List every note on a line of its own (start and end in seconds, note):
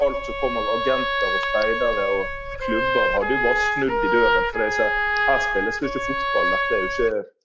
0.00 2.58 C#5
2.60 3.20 C5
3.20 3.84 G#4
3.88 4.52 A#4
4.53 5.82 G#4
5.82 7.11 C#5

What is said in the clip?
alt som kom av agenter og speidere og klubber, hadde jo bare snudd i døren. For de er her spilles det ikke fotball. Dette er jo ikke,